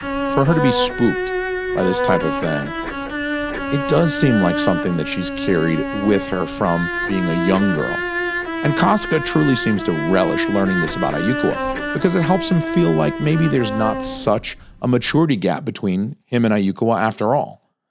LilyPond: \new Staff \with { instrumentName = "cello" } { \time 4/4 \tempo 4 = 135 cis'4 b4 fis'2 | b4 cis'8 d'8 e'8 cis'8 d'4 | cis'4 d'2 cis'4~ | cis'2. f'4 |
e'4 d'8 f'4. e'4 | f'2 e'2 | f'8 e'8 d'4 c'8 d'8 e'4~ | e'2 d'8 c'4. | }